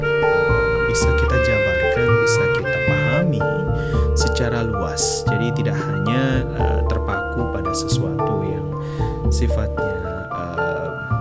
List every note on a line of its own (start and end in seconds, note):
0.01 1.30 A#4
1.30 1.95 C5
1.95 2.61 A#4
2.63 3.24 C5
3.24 10.09 A#4